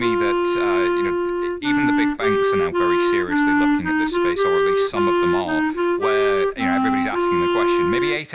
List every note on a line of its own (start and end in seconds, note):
0.00 1.61 F4
1.61 2.15 D4
2.20 2.71 G4
2.71 3.25 F4
3.27 3.82 D4
3.82 4.09 D#4
4.11 4.35 F4
4.35 4.90 G4
4.93 5.44 F4
5.44 5.71 D#4
5.74 5.98 F4
5.98 6.53 G4
6.56 7.10 C4
7.12 8.17 F4